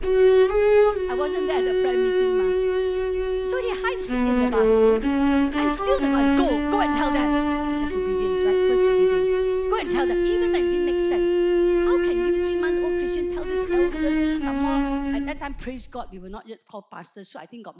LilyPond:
\new Staff \with { instrumentName = "viola" } { \time 4/4 \tempo 4 = 125 fis'4 gis'4 fis'2~ | fis'1~ | fis'8 b4 a4 cis'4 d'8 | g'8 cis'4 d'2~ d'8~ |
d'8 fis'2.~ fis'8~ | fis'8 f'2.~ f'8~ | f'1 | fis'8 f'8 dis'4 cis'2 | }